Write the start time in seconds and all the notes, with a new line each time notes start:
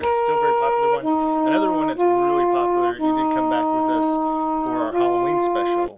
0.00 A#4
0.99 D#4
1.94 F4
2.95 D#4
4.89 F4